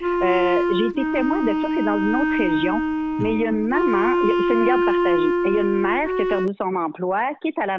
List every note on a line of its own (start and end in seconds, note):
0.00 0.92 F4
0.94 3.70 D#4
3.70 6.01 F4
6.01 6.47 F#4